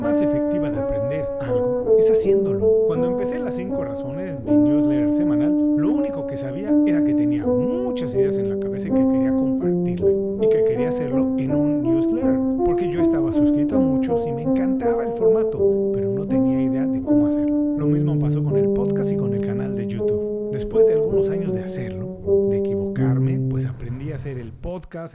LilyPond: \new Staff \with { instrumentName = "tuba" } { \time 4/4 \tempo 4 = 81 d'4 cis'4 b8 a8 g8 a8 | b4 cis'4 d'2 | cis'4 d'4 b4 g4 | c'4 f8 g8 a8 b8 c'8 d'8 |
e'8 c'8 f'8 e'8 d'8 c'8 ais8 c'8 | ais8 a8 g4 c'4 d'4 | d4 g2 gis4 | a8 g8 fis4 g4 c4 | }